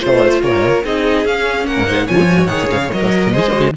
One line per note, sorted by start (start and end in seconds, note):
0.00 0.42 A3
0.00 0.83 F4
0.00 0.41 C5
0.00 0.42 C5
0.42 0.83 A#3
0.42 0.85 A#4
0.42 0.83 C#5
0.84 1.24 C4
0.84 1.26 D#4
0.84 1.67 G#4
0.84 1.26 D#5
1.24 1.64 C#4
1.24 1.85 C#4
1.24 1.66 F5
1.64 2.06 A#3
1.64 1.87 A#4
1.64 2.07 F#5
1.85 2.06 D#4
1.85 2.05 C5
2.05 2.48 F3
2.05 2.29 F4
2.05 3.19 C#5
2.05 2.46 G#5
2.29 2.48 F#4
2.46 2.69 D#3
2.46 2.89 G#4
2.46 2.67 F#5
2.69 2.89 C#3
2.69 2.91 F5
2.92 3.33 F#3
2.92 3.33 A#4
2.92 3.71 D#5
3.22 3.32 A#4
3.32 3.71 G#3
3.32 3.50 G#4
3.32 3.71 C5
3.50 3.71 F#4